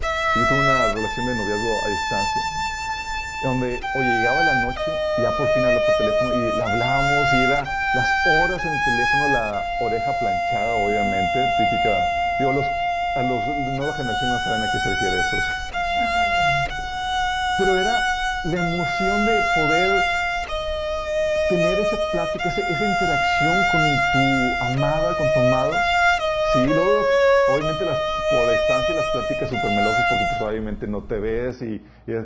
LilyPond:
\new Staff \with { instrumentName = "violin" } { \time 4/4 \tempo 4 = 63 e''4 a''2. | g''4 dis''2 f''4 | g''4 gis''4 f''2~ | f''2~ f''8 fis''4.~ |
fis''8 f''4 fis''2 f''8~ | f''4. dis''2 f''8~ | f''2 dis''4 f''8 dis''8 | cis''4 dis''2 f''4 | }